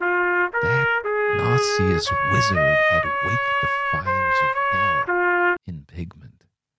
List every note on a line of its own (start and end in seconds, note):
0.00 0.50 F4
0.52 1.03 A#4
1.04 2.04 G#4
2.05 2.53 C#5
2.53 3.03 D#5
3.03 4.04 C#5
4.05 4.54 C5
4.54 5.04 C#5
5.07 5.57 F4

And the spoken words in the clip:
That nauseous wizard had waked the fires of hell in pigment,